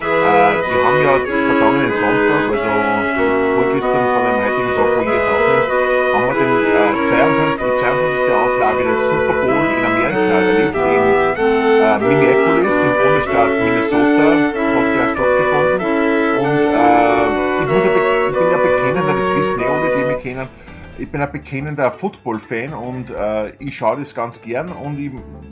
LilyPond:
<<
  \new Staff \with { instrumentName = "trumpet" } { \time 4/4 \tempo 4 = 95 e''4 dis''4 cis''4 b'4 | e''2 dis''2 | e''4 dis''4 b'4 cis''4 | dis''2 b'4 e''4 |
fis''4 e''4 fis''4 e''4 | d''4 e''4 fis''4 e''4 | d''4 e''4 fis''2 | e''4 d''4 cis''4 dis''4 | }
  \new Staff \with { instrumentName = "violin" } { \time 4/4 b'2 gis'2~ | gis'4 fis'2 b'4~ | b'2 gis'4 ais'4 | b'1 |
a'4 g'4 a'4 g'4 | fis'8 b'8 a'2. | b'4 a'2~ a'8 b'8 | cis''4 b'4 ais'4 b'4 | }
  \new Staff \with { instrumentName = "clarinet" } { \time 4/4 gis'4 fis'4 e'4 dis'4 | cis'2 b4 fis'4 | gis'4 fis'4 e'2 | fis'2. e'4 |
dis'4 b4 c'4 d'8 cis'8 | d'8 g'8 fis'8 e'8 d'4 e'4 | fis'4 e'4 d'8 e'8 fis'4~ | fis'1 | }
  \new Staff \with { instrumentName = "bassoon" } { \time 4/4 e4 b4 cis'4 gis4 | cis'4 ais4 b4. ais8 | gis8 ais8 b4 e'8 dis'8 cis'4 | b2 a4 gis4 |
fis4 e4 a4 ais4 | b4 cis'4 d'4 cis'4 | b4 cis'4 d'2 | ais4 b4 fis4 b4 | }
>>